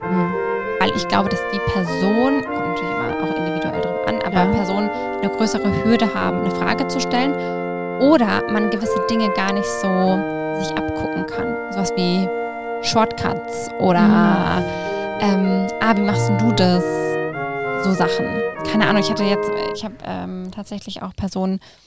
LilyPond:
<<
  \new Staff \with { instrumentName = "trumpet" } { \time 4/4 \tempo 4 = 97 c''2 d''4 dis''4 | f''4 g''4 f''2~ | f''4 e''4 f''2~ | f''4~ f''16 d''4 c''4 d''8.~ |
d''16 g''2 f''4.~ f''16~ | f''2. g''4~ | g''4 f''2 dis''4 | f''4 dis''4 cis''4 c''4 | }
  \new Staff \with { instrumentName = "horn" } { \time 4/4 a'8 ais'8 c''4. ais'8 a'4 | ais'2 c''4 ais'8 gis'8 | g'2 a'2~ | a'4~ a'16 f'4 c''4 ais'8.~ |
ais'1~ | ais'1~ | ais'4. f'16 ais'8. gis'8 fis'4 | gis'4 ais'4 g'4 gis'4 | }
  \new Staff \with { instrumentName = "trombone" } { \time 4/4 f'2. dis'4 | f'4 dis'2 d'4~ | d'4 c'2.~ | c'4~ c'16 ais4 f'4.~ f'16~ |
f'16 dis'2 d'4.~ d'16~ | d'2. dis'4~ | dis'2 d'4 ais4 | cis'8 c'8 ais4 dis'2 | }
  \new Staff \with { instrumentName = "tuba" } { \time 4/4 f8 g8 a8 f8 ais4 c'4 | d'4 dis'4 a4 ais4 | b4 c'4 f2~ | f4~ f16 ais4 a4 ais8.~ |
ais16 dis4 dis'4 ais4.~ ais16~ | ais2. dis8 f8 | g8 gis8 ais4 ais,4 dis4 | cis4 fis4 dis4 gis4 | }
>>